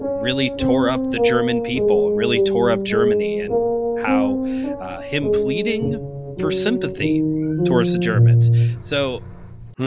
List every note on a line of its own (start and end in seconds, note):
0.00 0.58 C#4
0.59 1.16 C4
1.16 1.74 A#3
1.75 2.33 G#3
2.33 2.89 G3
2.89 3.47 G#3
3.49 4.06 A#3
4.06 4.63 C4
4.63 5.21 C#4
5.22 5.80 G#3
5.81 6.37 C#3
6.37 6.95 F#3
7.00 7.57 D#3
7.57 8.13 F3
8.13 8.71 A#2